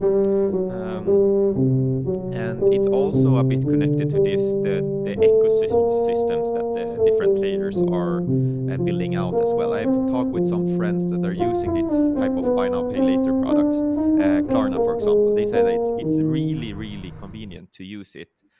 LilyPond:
\new Staff \with { instrumentName = "tuba" } { \time 4/4 \tempo 4 = 116 g4 fis4 g4 c4 | fis4 g4 c4 d4 | g2 a4 ais4~ | ais4. a8 g4 f4 |
c4 f4 ais4 c'4 | f2 f'8 e'8 d'8 c'8 | b4 c'4 d'4 dis'8 d'8 | c'8 ais8 gis4 ais4 dis4 | }